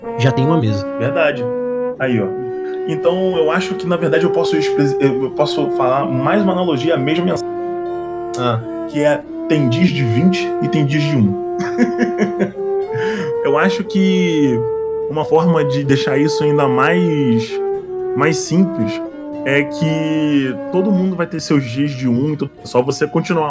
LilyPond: \new Staff \with { instrumentName = "horn" } { \time 4/4 \tempo 4 = 91 ais4 cis'4 b4 fis'4~ | fis'2 g'2 | f'4 e'4 f'2~ | f'4 e'8 d'8 e'4 f'4~ |
f'8 e'8 f'2 g'8 a'8 | ais'4 a'2 b'4 | a'2~ a'8 g'8 fis'4 | e'4 d'2 cis'4 | }